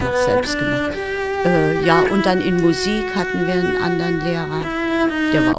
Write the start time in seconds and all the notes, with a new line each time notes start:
0.00 B3
0.46 D4
0.93 G4
1.83 F#4
2.08 E4
2.30 F#4
4.63 E4
5.09 D#4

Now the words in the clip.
noch selbst gemacht. Äh, ja, und dann in Musik hatten wir einen anderen Lehrer, der war